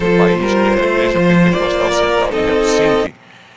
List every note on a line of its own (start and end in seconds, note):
0.00 0.37 F3
0.00 2.29 F4
0.00 0.38 A4
0.00 1.51 C5
0.39 0.78 G3
0.39 0.76 A#4
0.76 1.14 A3
0.76 1.90 C5
1.14 1.53 F3
1.51 2.31 A#3
1.51 2.28 D5
1.90 2.28 A#4
2.29 3.07 C4
2.29 3.06 D#4
2.29 3.07 A4
2.29 3.07 D#5